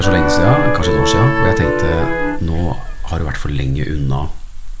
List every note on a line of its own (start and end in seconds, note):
0.00 0.78 B3
0.00 0.79 D4
0.00 0.40 F#4
0.00 0.78 D5
0.42 0.81 G#4
0.78 1.59 A3
0.78 1.60 E4
0.78 1.98 A4
0.78 1.56 C#5
1.58 1.98 D3
1.58 1.94 F4
1.58 2.36 B4
1.94 2.37 E3
1.94 2.14 E4
1.94 2.37 G#4
2.18 2.37 D4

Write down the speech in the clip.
er så lenge siden, kanskje et år siden, hvor jeg tenkte nå har du vært for lenge unna